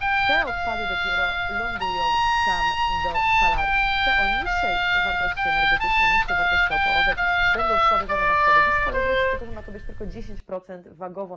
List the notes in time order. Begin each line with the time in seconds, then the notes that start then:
0.00 G5
0.46 F5
1.80 A#5
3.14 A5
3.57 G5
4.45 F5
5.36 G5
5.79 A5
6.27 F5
6.70 G5
7.16 F5
7.57 E5
8.08 D5
8.92 C5